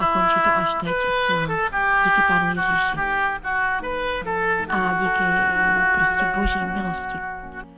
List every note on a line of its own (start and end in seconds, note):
0.00 0.83 E4
0.85 1.48 B4
1.48 1.69 A4
1.72 2.55 G4
2.55 2.96 F#4
2.96 3.38 G4
3.43 3.82 F#4
3.82 4.25 B4
4.25 4.67 A4
4.67 7.64 F#4